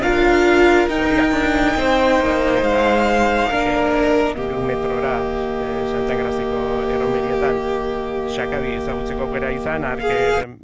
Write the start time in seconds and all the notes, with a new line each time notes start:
0.00 D4 F4 A#4 F5
0.88 D#4 G5
1.31 D4
1.76 C4 C5
2.19 A#3
2.62 G#3 F5
3.48 A#3 D4 A#4
3.91 D#5
4.35 D#3 A#3 G4
9.99 G#4 F5